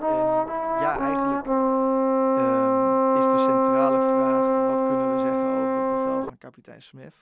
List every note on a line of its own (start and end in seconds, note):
0.00 0.46 D#4
0.46 0.95 E4
0.97 1.44 C#4
1.44 6.28 C4